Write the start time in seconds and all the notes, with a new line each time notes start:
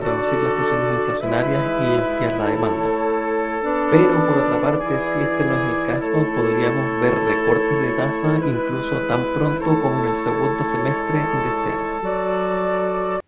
0.00 D3 F#4 A4 D5
1.20 G#3 E4 B4 E5
2.41 A3 A4 C#5
3.61 B3 D4 D5
4.79 E3 E4 G#4
6.00 A3 A4 C#5
8.38 G#3 B4
9.60 A3 A4 C#5
10.81 G#3
12.01 F#3 F#4 D5